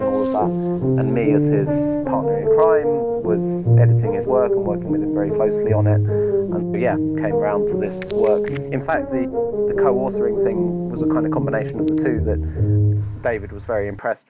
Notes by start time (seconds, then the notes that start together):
0.00 C4
0.40 F3
0.81 C3
1.22 D3
1.66 D4
2.04 C4
2.22 A#3
2.43 A3
2.82 A#3
3.23 F3
3.64 A#2
4.03 A#3
4.25 G#3
4.46 G3
4.65 F3
4.86 D#3
5.28 G#3
5.67 G#2
6.08 G#3
6.27 G3
6.48 F3
6.88 D#3
7.29 A#3
7.49 G#3
7.71 F#3
8.09 G#3
8.48 C#3
8.93 C#4
9.10 C4
9.33 A#3
9.51 G#3
9.75 G3
10.12 G#3
10.34 G3
10.54 F3
10.96 D#3
11.35 C#3
11.76 D#3
12.15 D#2
12.57 G#2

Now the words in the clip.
in all of that. And me, as his partner in crime, was editing his work and working with him very closely on it. And yeah, came around to this work. In fact, the, the co authoring thing was a kind of combination of the two that David was very impressed